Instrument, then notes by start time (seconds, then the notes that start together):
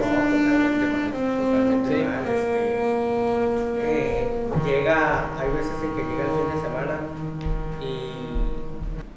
double bass
0.00 D4
1.12 C4
2.24 A#3
4.54 D#3